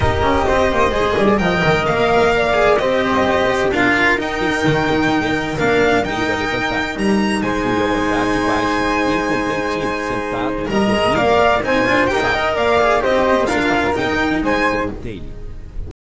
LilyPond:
<<
  \new Staff \with { instrumentName = "violin" } { \time 4/4 \tempo 4 = 129 dis''2. g''4 | f''2 dis''2 | f''4 g''2. | f''4 g''2 ais''4 |
gis''1~ | gis''2. ais''4 | f''4 gis''4 g''4 f''4 | dis''4 f''4 g''4 gis''4 | }
  \new Staff \with { instrumentName = "flute" } { \time 4/4 ais'4 c''4. d''8 dis''4~ | dis''4 d''4 c''2 | ais'1~ | ais'1 |
c''1~ | c''2. dis''4 | d''4 c''4 ais'8 dis''8 d''4 | c''4 ais'2 c''4 | }
  \new Staff \with { instrumentName = "cello" } { \time 4/4 g'2 gis'4 ais'4~ | ais'4. gis'8 g'2 | f'4 dis'2. | d'4 dis'2.~ |
dis'1~ | dis'2. ais'4~ | ais'4 dis'8 f'8 g'16 gis'16 ais'4 gis'8 | g'4 f'4 dis'2 | }
  \new Staff \with { instrumentName = "double bass" } { \time 4/4 dis'8 cis'8 c'8 ais8 gis8 g8 f8 dis8 | ais2 c'2 | d'4 dis'4 dis2 | ais4 dis'2 g4 |
gis1~ | gis2. g8 gis8 | ais4 c'8 d'8 dis'4 ais4 | c'4 d'4 dis'4 gis4 | }
>>